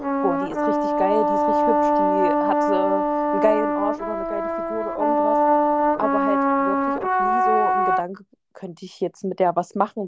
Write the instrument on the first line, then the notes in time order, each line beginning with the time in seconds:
trombone
0.00 C#4
0.51 D4
3.98 E4
4.98 D4
6.00 C#4
7.00 F#4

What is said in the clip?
boah, die ist richtig geil, die ist richtig hübsch, die hat äh, einen geilen Arsch oder eine geile Figur oder irgendwas, aber halt wirklich auch nie so im Gedanke, könnte ich jetzt mit der was machen,